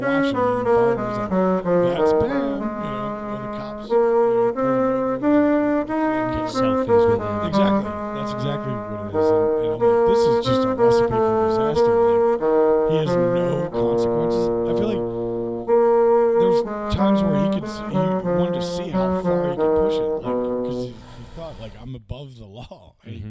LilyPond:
\new Staff \with { instrumentName = "bassoon" } { \time 4/4 \tempo 4 = 92 cis'8 b8 ais8 gis8 fis8 f8 dis8 cis8 | gis2 ais4 c'4 | d'4 dis'4 c'8 ais8 gis8 g8 | gis2 dis4 ais4 |
c'8 ais8 a4 ais4 dis4 | f4 ais,2. | ais4. gis8 g4 gis8 fis8 | f4 fis8 f8 dis4 b,4 | }